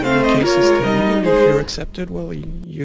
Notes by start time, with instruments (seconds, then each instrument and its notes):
0.00 cello A3, viola C4, violin C5 F5
0.22 violin D#5
0.40 cello A#3, viola F4, violin A#4 C#5
0.61 cello G#3
0.83 cello G3, viola D#4, violin D#5
1.22 cello G#3, violin G#4 C5